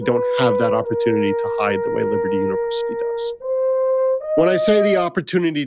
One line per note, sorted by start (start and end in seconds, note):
0.00 0.84 B4
0.84 3.38 A#4
3.40 4.20 C5
4.20 5.05 D#5